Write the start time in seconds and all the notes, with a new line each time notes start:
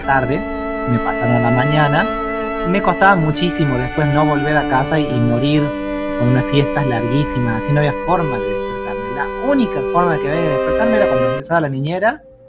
0.00 A3 C#4 A4 E5
3.32 D4 F#5
4.49 D3
5.56 G3 B4 D5
8.08 G4
10.28 C4 C5 D#5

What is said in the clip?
tarde, me pasaron a la mañana, me costaba muchísimo después no volver a casa y, y morir con unas siestas larguísimas, así no había forma de despertarme. La única forma que había de despertarme era cuando empezaba la niñera